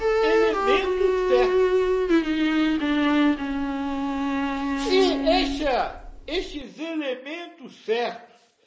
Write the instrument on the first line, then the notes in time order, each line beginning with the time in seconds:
viola
0.00 A4
0.53 G4
0.83 F#4
2.09 E4
2.21 D#4
2.80 D4
3.37 C#4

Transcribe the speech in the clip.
elementos certos. E essa, esses elementos certos